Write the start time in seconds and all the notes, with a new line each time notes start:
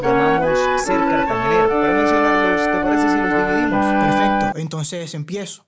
0.00 A#3 C#4 C#5 F#5
0.39 B3 F#4 B4 G#5
0.84 C#4 E4 A4 A5
1.06 B4
1.25 A3 A4 C#5
1.68 D4 D5 F#5
2.83 D4 A4
3.29 D3
3.69 G3 B4 G5